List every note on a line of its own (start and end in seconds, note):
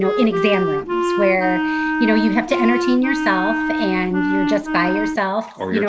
0.00 0.27 G#4
0.29 0.84 G4
0.86 1.37 F4
1.37 2.45 D#4
2.47 3.00 F4
3.00 4.08 D#4
4.09 4.62 D4
4.62 5.16 D#4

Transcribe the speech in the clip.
know in exam rooms where you know you have to entertain yourself and you're just by yourself or you know